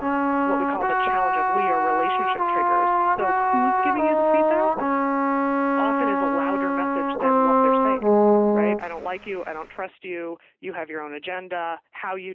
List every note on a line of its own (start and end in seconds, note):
0.00 0.80 C#4
0.81 2.38 F#4
2.38 3.18 F4
3.18 3.97 F#4
3.97 4.77 D#4
4.79 7.19 C#4
7.21 8.00 C4
8.00 8.80 G#3